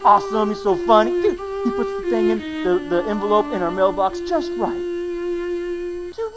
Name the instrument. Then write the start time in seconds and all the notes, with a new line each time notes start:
viola
0.00 G4
0.70 F4
1.37 G4
2.03 F4
2.38 D#4
2.70 D4
4.09 F4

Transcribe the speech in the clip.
awesome. He's so funny. Dude, he puts the thing in the, the envelope in our mailbox just right. Dude,